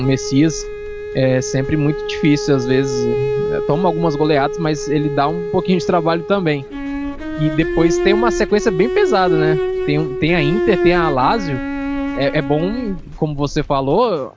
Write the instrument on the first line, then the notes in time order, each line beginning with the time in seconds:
viola
0.00 G#4
6.70 C#4
7.19 D#4
7.60 F4
8.49 F#4
10.27 F4
11.18 C#4